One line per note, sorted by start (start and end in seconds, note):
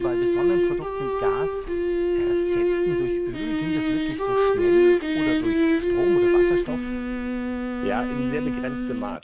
0.00 0.81 F4
0.81 1.64 G4
1.67 3.33 F4
3.33 4.17 D#4
4.18 4.57 G4
4.57 4.99 F4
5.01 5.43 D#4
5.43 5.81 E4
5.81 6.64 F4
6.66 9.16 B3